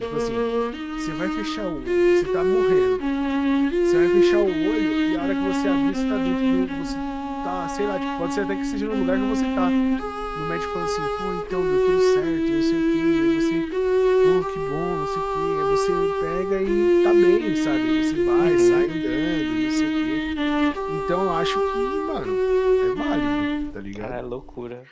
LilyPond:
\new Staff \with { instrumentName = "viola" } { \time 4/4 \tempo 4 = 81 ais4 dis'4. f'8 fis'4 | cis'4 f'4 dis'4 cis'4 | c'4 cis'2. | c'4. gis'2 fis'8~ |
fis'8 e'2 fis'4 g'8~ | g'2~ g'8 f'4 dis'8~ | dis'8 f'4 dis'2 d'8 | g'2 fis'4 d'4 | }